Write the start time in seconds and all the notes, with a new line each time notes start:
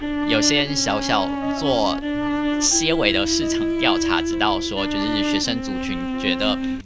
0.00 D4
0.65 C#4
2.01 D4
2.71 E4
4.76 D4
5.43 C4